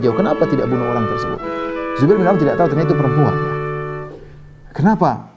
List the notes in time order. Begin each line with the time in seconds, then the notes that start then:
0.00 A3 E4 A4 C#5
0.35 G3
0.68 F#3 F#4 D5
1.37 G#3 E4 B4 E5
1.75 D5
2.05 A3 A4 C#5
2.43 F#4
2.56 G4
2.74 D3 F#4 D5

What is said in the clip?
jauh. Kenapa tidak bunuh orang tersebut? Zubair bin Awam tidak tahu ternyata itu perempuan ya. Kenapa